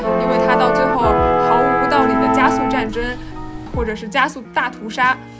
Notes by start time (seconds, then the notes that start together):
0.00 F3 A3 C4 A4
0.48 D4
0.97 E3 B3 E4 G#4
1.93 A2 C4 A4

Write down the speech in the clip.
因为他到最后毫无道理的加速战争，或者是加速大屠杀，